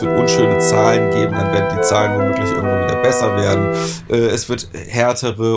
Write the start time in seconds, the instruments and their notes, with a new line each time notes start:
0.00 tuba E3, trombone B3, horn G4, trumpet E5
1.31 trombone E4, horn B4, trumpet G5
1.74 tuba A3, horn C5, trumpet F#5
1.96 tuba B3, trombone D#4, horn B4
2.17 tuba C4, trombone E4, trumpet E5
2.38 horn A4
2.59 tuba B3, trombone F#4, horn B4, trumpet D#5
3.46 tuba E3, trombone G4, trumpet E5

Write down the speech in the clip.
wird unschöne Zahlen geben, dann werden die Zahlen womöglich irgendwann wieder besser werden. Äh, es wird härtere